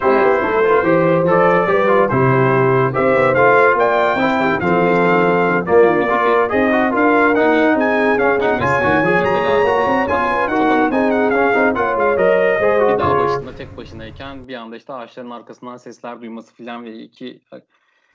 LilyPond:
<<
  \new Staff \with { instrumentName = "trumpet" } { \time 4/4 \tempo 4 = 143 c''2. d''4~ | d''4 c''2 e''4 | f''4 g''2 f''4~ | f''4. d''2 dis''8~ |
dis''8 f''4 fis''4 gis''4 f''8 | fis''8 gis''4. ais''2 | gis''4 fis''4 gis''8 fis''8 f''4 | fis''8 f''8 dis''2 cis''4 | }
  \new Staff \with { instrumentName = "horn" } { \time 4/4 g'4 a'8 b'8 c''2 | b'4 g'2 c''4~ | c''4 d''4 c''8 g'8 a'4~ | a'4. f'4 ais'4 dis'8~ |
dis'8 ais'2 gis'4.~ | gis'8 cis''2.~ cis''8~ | cis''8 b'8 ais'4 gis'2 | cis''2 c''4 gis'4 | }
  \new Staff \with { instrumentName = "trombone" } { \time 4/4 e'4. f'8 g'4 a'4 | g'8 f'8 e'2 g'4 | f'2 e'4 c'4~ | c'4. ais4 f'4 gis'8 |
fis'8 f'4 dis'2 cis'8 | dis'8 f'8 fis'8 gis'4. fis'4 | f'4 fis'4 dis'4 cis'8 dis'8 | f'4 ais'4 gis'8 fis'8 f'4 | }
  \new Staff \with { instrumentName = "tuba" } { \time 4/4 c'8 b8 a4 e4 f4 | g4 c2 c'8 b8 | a4 ais4 c'4 f4~ | f4. ais2 c'8~ |
c'8 d'4 dis'4 c'4 cis'8~ | cis'8 cis8 dis8 f8 fis8 gis8 ais8 c'8 | cis'4 dis'4 c'4 cis'8 c'8 | ais8 gis8 fis4 gis4 cis4 | }
>>